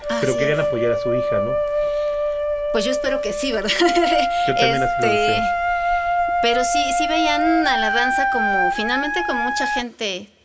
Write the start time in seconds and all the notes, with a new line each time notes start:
0.00 D5
3.81 F5
7.62 G5
8.71 G#5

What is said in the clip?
pero querían apoyar a su hija, ¿no? Pues yo espero que sí, ¿verdad? Yo también así lo deseo. Pero sí, sí veían a la danza como, finalmente como mucha gente